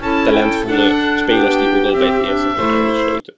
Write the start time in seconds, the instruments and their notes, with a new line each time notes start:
0.00 double bass C#4, clarinet E4, violin A4, oboe A5
0.32 oboe G5
0.67 clarinet D4, double bass D4, oboe F#5
1.28 double bass B3, violin G4, oboe G5
1.92 double bass C4, clarinet C4, oboe E5
2.23 clarinet D4
2.55 double bass A3, clarinet E4, violin C5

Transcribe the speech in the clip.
talentvolle spelers die ook al bij het eerste zijn aangesloten.